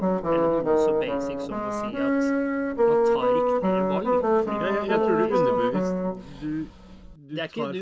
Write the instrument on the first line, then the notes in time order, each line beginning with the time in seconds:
bassoon
0.00 F#3
0.22 E3
0.63 D#3
1.05 C#3
1.50 G#3
1.91 C#4
2.77 A#3
3.19 B3
3.61 F#3
4.03 B3
4.21 A3
4.46 G#3
4.87 A3
5.30 B3
5.73 F#3